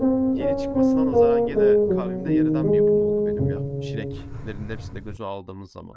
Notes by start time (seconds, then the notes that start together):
0.00 C4
0.40 C#4
0.74 C4
1.12 A#3
1.54 G#3
1.87 F#3
2.25 D#3
2.62 G#3
3.38 C#3